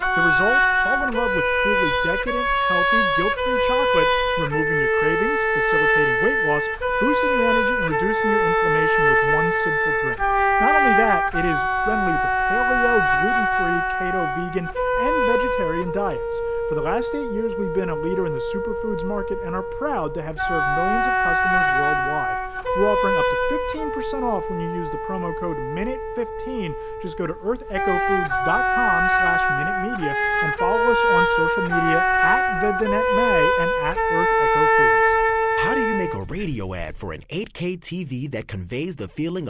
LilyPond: \new Staff \with { instrumentName = "oboe" } { \time 4/4 \tempo 4 = 53 fis'4 b'4 cis''4 b'4 | a'2 b'4 a'4~ | a'4 g'4 fis'2~ | fis'4 b'4 ais'2~ |
ais'2 fis'2 | b'4 a'2.~ | a'8 g'8 fis'4. gis'8 ais'4 | fis'4 b'4 a'2 | }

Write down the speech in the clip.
The result? Fall in love with truly decadent, healthy, guilt free chocolate, removing your cravings, facilitating weight loss, boosting your energy, and reducing your inflammation with one simple drink. Not only that, it is friendly to paleo, gluten free, keto, vegan, and vegetarian diets. For the last eight years, we've been a leader in the superfoods market and are proud to have served millions of customers worldwide. We're offering up to 15% off when you use the promo code MINUTE15. Just go to earthechofoods.com slash Minute Media and follow us on social media at the Danette May and at Earth Echo Foods. How do you make a radio ad for an 8K TV that conveys the feeling